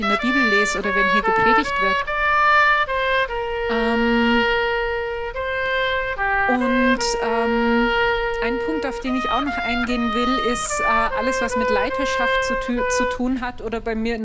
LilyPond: \new Staff \with { instrumentName = "oboe" } { \time 4/4 \tempo 4 = 146 e''8 d''4. cis''4 a'4 | cis''4 d''2 c''4 | ais'1~ | ais'4 c''2 g'4 |
c''4 ais'2.~ | ais'2 dis''4 f''4 | dis''2 d''4 c''4 | b'4 c''2 b'4 | }